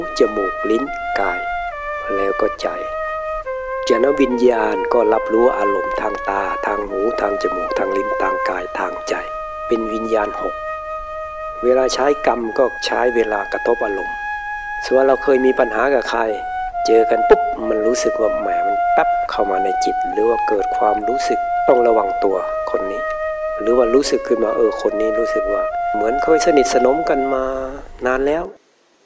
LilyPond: \new Staff \with { instrumentName = "flute" } { \time 4/4 \tempo 4 = 70 dis''4 f''4 d''4 dis''4 | c''4 ais'4 c''4 cis''4 | dis''4 c''4 dis''2~ | dis''2~ dis''8 gis''4.~ |
gis''2. fis''8 f''8~ | f''8 dis''4 f''4 fis''4 gis''8 | fis''8 f''4. dis''2 | cis''4 dis''4 f''2 | }